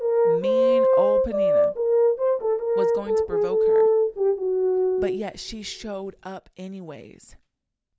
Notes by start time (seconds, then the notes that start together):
0.00 A#4
0.41 C5
1.31 D5
1.75 A#4
2.17 C5
2.40 A4
2.59 A#4
3.06 A4
3.28 G#4
3.48 A4
4.16 G4
4.37 F#4